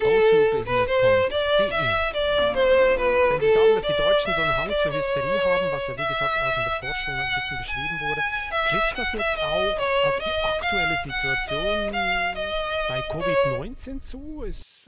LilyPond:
\new Staff \with { instrumentName = "violin" } { \time 4/4 \tempo 4 = 141 a'4. b'8 c''4 d''4 | e''4 d''4 c''4 b'4 | a'4 d''4 e''4 d''8 cis''8~ | cis''2 e''2 |
fis''2 gis''2 | e''4 fis''8 e''8 dis''4 cis''4 | dis''4 f''4 fis''4 dis''4 | f''4 dis''2 cis''4 | }